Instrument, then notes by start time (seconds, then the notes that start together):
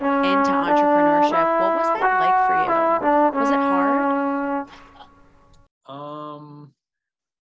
trombone
0.00 C#4
0.66 D4
1.31 E4
2.02 F#4
2.68 E4
3.01 D4
3.33 C#4